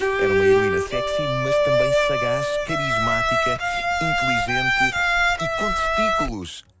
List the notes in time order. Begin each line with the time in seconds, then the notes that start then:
0.00 G4
0.90 D5
2.68 E5
3.59 F5
4.47 G5
4.92 F5
5.38 E5